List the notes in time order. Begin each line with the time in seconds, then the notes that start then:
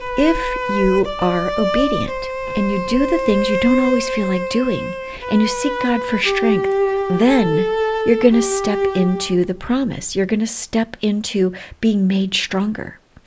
0.00 B4
1.04 D5
2.07 C5
5.21 B4
6.23 G4
7.25 A4
8.31 G4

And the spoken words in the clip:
If you are obedient and you do the things you don't always feel like doing and you seek God for strength, then you're going to step into the promise. You're going to step into being made stronger.